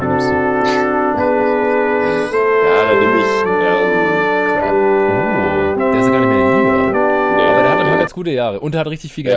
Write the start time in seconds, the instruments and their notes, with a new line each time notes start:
0.00 tuba C4, trombone D4, horn F#4, trumpet A4
1.16 tuba B3, horn G#4, trumpet B4
2.30 tuba A3, trombone E4, horn A4, trumpet C5
2.90 tuba G3
3.44 tuba F#3, trombone D4, trumpet D5
4.60 tuba G3, horn G4, trumpet B4
5.75 tuba C4, trombone C4, trumpet E5
6.92 tuba B3, trombone D4, trumpet D5